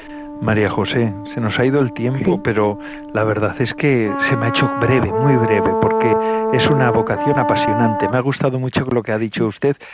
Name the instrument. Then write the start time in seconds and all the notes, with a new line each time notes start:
trombone
0.00 D4
4.04 C#4
5.09 A3
7.12 D4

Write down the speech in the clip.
María José, se nos ha ido el tiempo, pero la verdad es que se me ha hecho breve, muy breve, porque es una vocación apasionante. Me ha gustado mucho lo que ha dicho usted